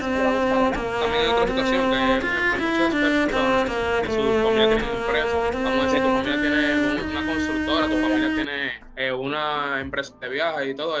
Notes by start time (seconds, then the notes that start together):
0.00 C4
0.75 A#3
1.47 C4
2.21 F4
2.59 E4
2.92 D4
3.32 C4
3.67 A#3
4.06 A3
4.80 A#3
5.52 C4
6.24 D4
7.00 D#4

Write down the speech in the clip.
si le va a gustar o no. También hay otra situación, que un ejemplo, hay muchas personas que sus familias tienen empresas. Vamos a decir, Sí. tu familia tiene una constructora, tu familia tiene eh, una empresa de viajes y todo